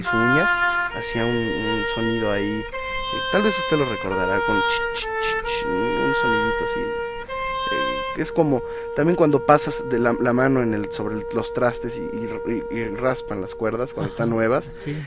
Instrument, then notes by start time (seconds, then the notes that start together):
oboe
0.04 F4
0.90 A#4
2.72 C5
4.09 A#4
5.02 A4
5.43 A#4
7.28 C5
8.17 A#4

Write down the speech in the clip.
y su uña, hacía un, un sonido ahí, eh, tal vez usted lo recordará, con ch, ch, ch, ch, un sonidito así, eh, que es como también cuando pasas de la, la mano en el sobre el- los trastes y, y- y raspan las cuerdas cuando están nuevas Sí,